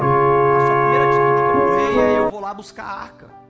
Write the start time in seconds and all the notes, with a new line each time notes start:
0.00 C#3 F4 G#4 C#5
1.53 C#4
1.92 B3 D#4